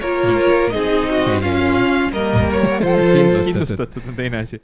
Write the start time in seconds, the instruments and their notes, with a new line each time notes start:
0.00 cello A#3, viola F4, violin A#4 C#5
0.69 cello C4, viola D#4, violin G#4 D#5
1.10 violin F#4
1.41 viola C#4, cello C#4, violin F4 F5
2.11 cello G3, viola A#3, violin A#4 D#5
2.51 violin C#5
2.81 cello F3, viola F4, violin A4 C5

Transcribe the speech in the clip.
kindlu-, kindlustatud. ei, ei, ei, kinnitatud. kindlustatud on teine asi.